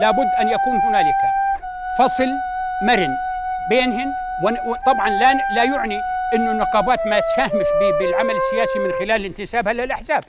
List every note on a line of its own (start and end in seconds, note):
0.00 0.51 F#5
0.51 1.58 G5
1.60 4.81 F#5
4.81 5.86 G5
5.86 6.94 F#5
6.94 7.48 E5
7.49 8.01 D5
8.01 9.08 C5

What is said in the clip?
لابد أن يكون هنالك فصل مرن بينهن وطبعا لا لا يعني إنه النقابات ما تساهمش بالعمل السياسي من خلال انتسابها للأحزاب.